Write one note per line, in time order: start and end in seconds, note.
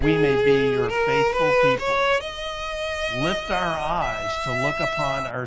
0.02 0.88 G#4
0.88 1.32 A#4
1.32 1.77 B4
1.79 2.20 C#5
2.20 3.98 D#5
4.01 5.31 E5